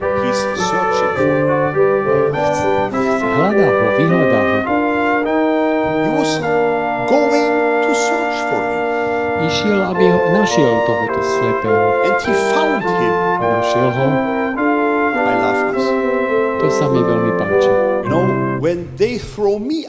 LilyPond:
<<
  \new Staff \with { instrumentName = "trumpet" } { \time 4/4 \tempo 4 = 103 d''1 | g''4 e''4 d''4 dis''4 | f''4 g''2 f''4~ | f''1~ |
f''4 a''4 ais''4 c''4 | f''4 g''4 a''4 g''4~ | g''4 f''2 e''4~ | e''4 d''2 c''4 | }
  \new Staff \with { instrumentName = "horn" } { \time 4/4 b'4 a'8 b'8 c''4 b'8 c''8 | d''8 b'8 g'8 a'8 b'4 c''4 | ais'1~ | ais'1~ |
ais'4 c''4 d''4 g'4 | c''4 ais'4 a'4 d''4 | c''8 ais'8 a'4 g'2 | a'2 g'8 f'8 e'4 | }
  \new Staff \with { instrumentName = "trombone" } { \time 4/4 g'4 a'4 g'8 fis'8 g'4 | d'4 e'8 f'8 g'2 | f'4 dis'2 d'4~ | d'1~ |
d'4 f'2 e'4 | f'4 e'4 f'2 | e'4 f'4 d'4 c'4~ | c'2 b4 g4 | }
  \new Staff \with { instrumentName = "tuba" } { \time 4/4 g4 fis4 d4 g8 a8 | b8 g8 c'4 g4 c'4 | d'4 dis'4 dis4 ais4~ | ais1~ |
ais4 a4 ais2 | a4 g4 f4 ais4 | c'4 d'4 b4 c'8 b8 | a8 g8 f4 g4 c4 | }
>>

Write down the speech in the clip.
He's searching for him. Hľadá ho, vyhľadá ho. He was going to search for him. Išiel, aby ho, našiel tohoto slepého. And he found him. A našiel ho. I love this. To sa mi veľmi páči. You know, when they throw me